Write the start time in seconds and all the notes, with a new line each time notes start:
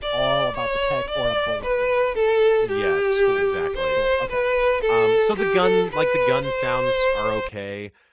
0.02 D5
0.54 C#5
1.07 D5
1.62 B4
2.14 A4
2.68 G4
3.75 C5
4.29 B4
4.81 A4
5.37 G4
5.61 A4
5.91 B4
6.42 C5